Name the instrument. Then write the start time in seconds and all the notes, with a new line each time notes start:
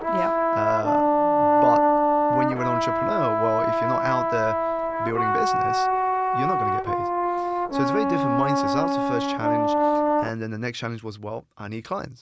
trombone
0.00 E4
0.84 D4
2.56 E4
5.15 F#4
6.85 F4
7.69 C#4
9.40 D4